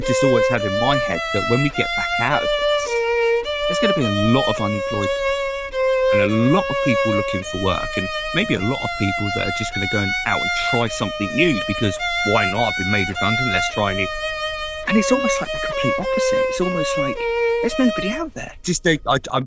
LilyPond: \new Staff \with { instrumentName = "violin" } { \time 4/4 \tempo 4 = 105 c''4 d''4 e''4 f''4 | d''4 ais'4 d''4 dis''4 | cis''2 c''4 cis''4~ | cis''4 dis''2 f''4~ |
f''4 fis''4 f''4 dis''4~ | dis''4 f''4 fis''4 f''4 | dis''2 cis''4 dis''8 cis''8 | c''4 cis''4 ais'4 dis''4 | }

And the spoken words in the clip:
just always had in my head that when we get back out of this, there's going to be a lot of unemployed and a lot of people looking for work and maybe a lot of people that are just going to go out and try something new because why not? I've been made redundant. Let's try new. And it's almost like the complete opposite. It's almost like there's nobody out there. Just I, I'm